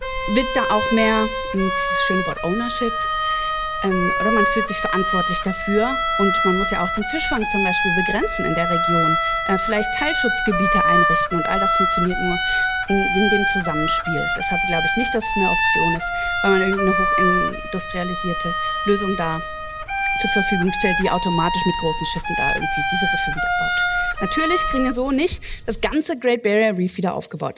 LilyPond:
\new Staff \with { instrumentName = "oboe" } { \time 4/4 \tempo 4 = 77 c''2 cis''4 dis''4~ | dis''4 cis''4 dis''4 e''4~ | e''4 fis''8 gis''4 e''4.~ | e''8 fis''4 d''4 e''4 fis''8~ |
fis''8 g''4 e''8 f''8 g''4 a''8~ | a''8 f''4 d''4 dis''4.~ | dis''4. g''4 gis''8 ais''4~ | ais''8 gis''8 g''4 f''4 dis''4 | }